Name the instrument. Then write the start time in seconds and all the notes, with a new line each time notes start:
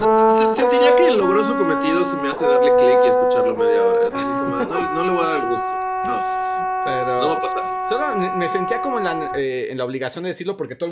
trombone
0.00 A3
0.59 B3
1.18 C#4
2.39 B3
3.54 A#3
4.10 C#4
4.73 F#4